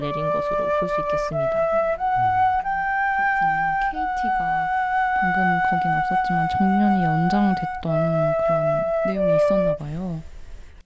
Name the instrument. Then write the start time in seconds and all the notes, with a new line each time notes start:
flute
0.00 D5
1.31 E5
1.97 F#5
2.63 G5
3.92 F#5
7.86 E5
9.14 D5